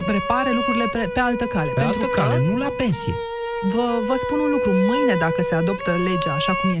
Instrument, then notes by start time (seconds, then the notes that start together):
violin
0.00 C#5
0.95 B4
2.91 A#4
3.87 B4
5.78 C#5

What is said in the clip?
repare lucrurile pe, pe altă cale. Pe pentru altă că, cale, nu la pensie. Vă, vă spun un lucru. Mâine, dacă se adoptă legea așa cum este,